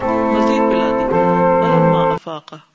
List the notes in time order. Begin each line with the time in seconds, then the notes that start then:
0.00 A3 C4 E4 A4
1.09 F3 A4 C5
1.64 E3